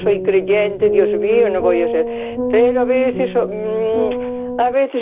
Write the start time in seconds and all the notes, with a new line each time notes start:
0.00 F#3
0.79 G#3
1.58 A#3
2.35 B3
3.13 F#3
3.94 B3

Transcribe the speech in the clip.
soy creyente, Dios mío, no voy a ser, pero a veces, mm, a veces